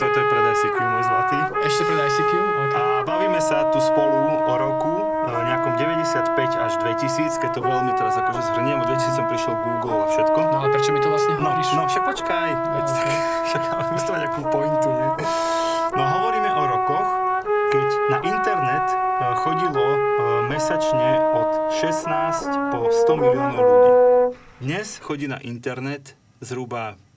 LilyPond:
\new Staff \with { instrumentName = "trombone" } { \time 4/4 \tempo 4 = 79 gis'4 fis'4 gis'2 | dis'2. e'4~ | e'2 fis'4 e'4~ | e'4 dis'4 gis'4 fis'4 |
e'2. dis'4 | e'4 fis'2 gis'4 | fis'2 gis'4 dis'4~ | dis'4 e'8 cis'8 ais8 b16 cis'16 b4 | }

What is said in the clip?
Toto je pred ICQ, môj zlatý. Ešte pred ICQ? OK. A bavíme sa tu spolu o roku e, nejakom 95 až 2000, keď to veľmi teraz akože zhrniem, od 2000 som prišiel Google a všetko. No ale prečo mi to vlastne No, hovoríš? no však počkaj, veď, ok. však ale musí to mať akú pointu, nie? No a hovoríme o rokoch, keď na internet chodilo e, mesačne od 16 po 100 miliónov ľudí. Dnes chodí na internet zhruba